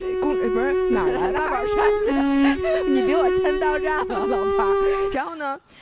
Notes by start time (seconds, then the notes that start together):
0.00 F#4
1.53 G#4
2.07 C#4
2.55 F#4
4.12 G4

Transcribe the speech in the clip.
公，不是哪儿来 八宝山去。你比我先到站了，老伴儿。然后呢，